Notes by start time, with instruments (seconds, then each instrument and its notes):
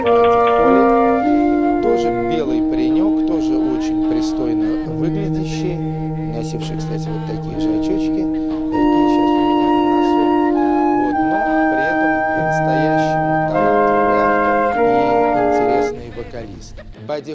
0.00 tuba A#3, horn A#4, flute D5 F5
0.63 tuba C4
1.21 tuba D4, horn F4, flute A#4
1.82 tuba A#3
2.41 horn D#4, tuba D#4, flute G5
4.82 tuba D#3
7.53 tuba D#4
8.71 tuba D4, horn F4, flute A#5
10.54 flute G#5
11.11 horn D#4, tuba D#4, flute G5
12.37 tuba D#3
13.52 tuba G#3, flute C5 F5
14.73 tuba A#3, horn D4, flute A#4
15.35 flute G#4